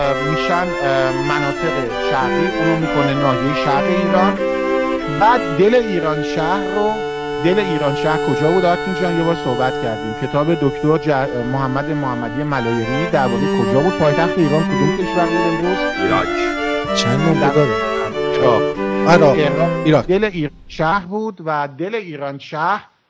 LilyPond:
<<
  \new Staff \with { instrumentName = "violin" } { \time 4/4 \tempo 4 = 96 e''4 a''2 g''4~ | g''8 f''8 e''4 d''4 c''4 | e''4 fis''2.~ | fis''1~ |
fis''1 | g''4 ais''4 a''4 ais''8 b''8 | a''4 g''4 f''4 e''8 f''16 g''16 | e''4 d''4 b'4 c''4 | }
  \new Staff \with { instrumentName = "violin" } { \time 4/4 c''2 f''8 e''8 d''8 b'8 | c''8 d''4 c''4 b'8 g'4 | a'1~ | a'1~ |
a'1 | ais'8 c''8 d''2. | cis''4 d''8 e''4 d''4 cis''16 b'16 | cis''4 a'4 g'2 | }
  \new Staff \with { instrumentName = "viola" } { \time 4/4 g'4 f'2 g'8 f'8 | e'8 d'8 e'16 f'16 g'4 d'8 e'4~ | e'4 d'2.~ | d'1~ |
d'1~ | d'4 g'4. fis'8 g'8 fis'8 | e'4 d'8 e'8 f'8 a'8 ais'8 e'8 | a'8 g'8 fis'4 d'4 c'4 | }
  \new Staff \with { instrumentName = "cello" } { \time 4/4 c'4 f'8 e'8 d'8 c'8 b8 g8 | a8 b8 c'4 g4 c'4 | cis'4 d'2 d4~ | d1~ |
d2 d'2 | ais8 a8 g4 d'4 g4 | a4 b8 cis'8 d'4 g4 | a4 d4 g4 e4 | }
>>